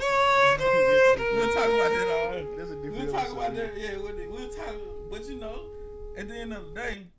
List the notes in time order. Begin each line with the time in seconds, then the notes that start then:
0.00 C#5
0.59 C5
1.17 A#4
2.32 G#4